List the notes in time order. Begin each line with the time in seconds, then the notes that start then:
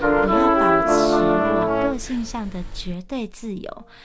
0.00 D3 D4 F4 A#4
0.26 C#3 E4 A4
0.54 G4
0.82 D3 A3 F4
1.10 D4
1.37 A2 E4
1.65 C#4